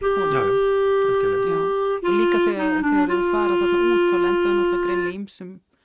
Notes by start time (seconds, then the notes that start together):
0.01 G4
2.02 F4
2.56 D#4
2.82 D4
3.08 F4